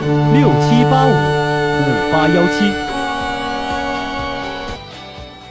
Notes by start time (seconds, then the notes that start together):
0.00 D3 D4 A4 F#5
1.92 D4
2.85 A#3 C#4 C#5